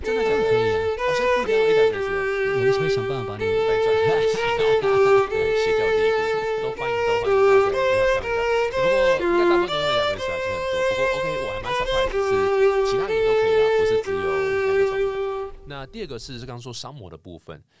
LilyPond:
\new Staff \with { instrumentName = "violin" } { \time 4/4 \tempo 4 = 124 a'2 b'4 a'4 | g'2. a'4~ | a'4 ais'8 a'8 g'4 a'4~ | a'2 ais'4 g'4 |
c''4 ais'4 c''4 f'4 | d''4 c''2. | b'8 c''8 g'2 a'4~ | a'4 g'2. | }